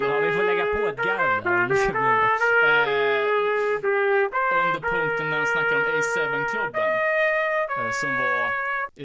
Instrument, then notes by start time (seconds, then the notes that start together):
trumpet
0.00 G#4
0.98 A#4
1.18 C5
1.45 F4
1.69 G4
1.93 A4
2.39 A#4
2.85 G#4
3.82 G4
4.32 C5
4.83 A#4
6.73 D#5
7.68 C#5